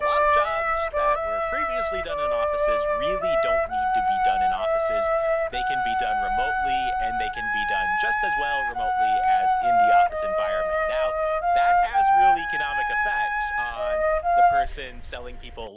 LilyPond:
\new Staff \with { instrumentName = "flute" } { \time 4/4 \tempo 4 = 131 d''4 e''4 d''8 e''4.~ | e''8 d''2~ d''8 e''4 | fis''2 e''2 | fis''1 |
gis''2. fis''4~ | fis''4 f''4 dis''2~ | dis''4 f''4 g''4 gis''4~ | gis''2 dis''4 f''4 | }